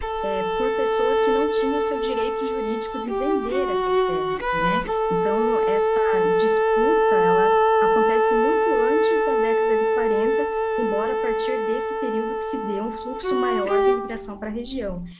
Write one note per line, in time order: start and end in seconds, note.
0.01 3.07 A4
3.07 3.51 G4
3.51 4.39 F#4
4.40 4.84 B4
4.87 13.22 A4
13.22 13.66 F#4
13.68 14.12 G4